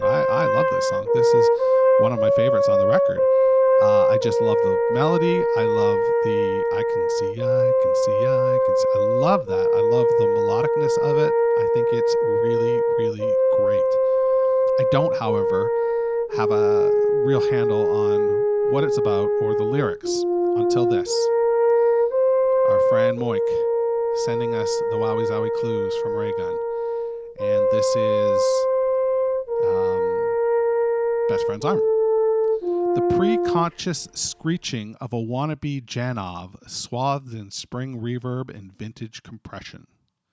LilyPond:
\new Staff \with { instrumentName = "horn" } { \time 4/4 \tempo 4 = 57 c''4 ais'8 c''8 cis''4 c''4 | ais'2. c''4~ | c''4 ais'2.~ | ais'8 c''2 ais'4 gis'8~ |
gis'2. f'4 | ais'4 c''4 ais'2~ | ais'2 c''2 | ais'2 a'4 f'4 | }